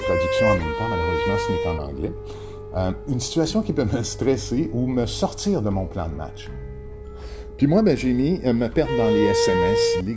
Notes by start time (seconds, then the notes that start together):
0.00 C5
0.61 A#4
1.78 G#4
8.84 A#4